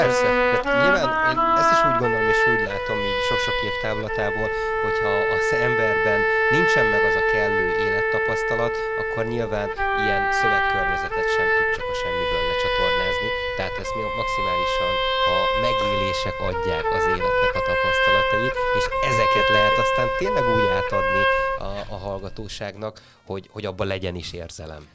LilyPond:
\new Staff \with { instrumentName = "oboe" } { \time 4/4 \tempo 4 = 89 b4 cis'8 dis'8 e'4 a'4 | b'2 a'2~ | a'1~ | a'2~ a'8 g'4.~ |
g'8 a'4 b'2~ b'8~ | b'8 c''2.~ c''8~ | c''8 ais'8 a'8 b'8 c''4. b'8 | c''2 b'4 c''4 | }